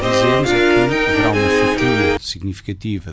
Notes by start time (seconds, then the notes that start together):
0.00 C4 G4 C5 D#5
0.43 D4 F4 A#4 F5
0.89 D#4 G5
1.13 D4
1.32 C4 D#4 G#4 G#5
1.76 A#3 G4 G5
1.97 G#4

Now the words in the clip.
dizemos é que haverá uma fatia significativa